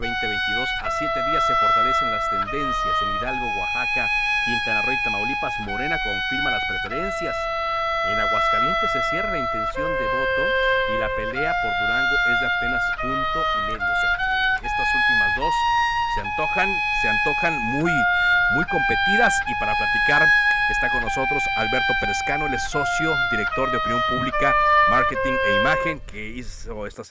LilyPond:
\new Staff \with { instrumentName = "oboe" } { \time 4/4 \tempo 4 = 74 fis''4 e''2 dis''4 | gis''2. fis''4~ | fis''8 e''2.~ e''8 | c''2 f''2 |
dis''4 f''8 fis''8 gis''4 ais''4 | gis''2 f''4 g''4 | gis''2 g''2 | f''4 dis''4 d''4 c''4 | }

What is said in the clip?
2022, a siete días se fortalecen las tendencias en Hidalgo, Oaxaca, Quintana Roo y Tamaulipas. Morena confirma las preferencias. En Aguascalientes se cierra la intención de voto y la pelea por Durango es de apenas punto y medio. O sea, eh, estas últimas dos se antojan, se antojan muy, muy competidas. Y para platicar está con nosotros Alberto Perezcano, el socio, director de opinión pública, marketing e imagen, que hizo estas